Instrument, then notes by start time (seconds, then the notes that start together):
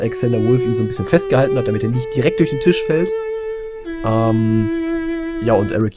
viola
0.03 F#4
0.95 G4
1.93 A4
3.84 E4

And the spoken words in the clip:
Alexander Wolf ihn so ein bisschen festgehalten hat, damit er nicht direkt durch den Tisch fällt. Ähm, ja, und Eric